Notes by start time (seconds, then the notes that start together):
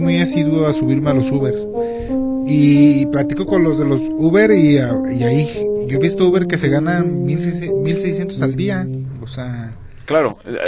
0.00 C4
0.31 D4
0.66 D#4
1.05 C4
1.38 G#3
1.73 A#3
2.08 C4
2.74 D4
3.47 D#4
4.49 D4
4.88 C4
5.20 A#3
5.54 G#3
5.93 G3
6.25 F3
6.61 D#3
6.95 F3
7.66 G3
8.36 C3